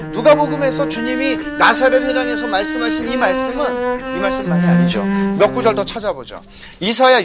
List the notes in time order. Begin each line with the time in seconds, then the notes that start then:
0.00 D#3
0.93 D#4
1.41 D4
2.56 D#4
3.06 C4
3.52 B3
4.00 C4
4.44 F3
4.93 G3
5.39 C3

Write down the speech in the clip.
누가복음에서 주님이 나사렛 회당에서 말씀하신 이 말씀은 이 말씀만이 아니죠. 몇 구절 더 찾아보죠. 이사야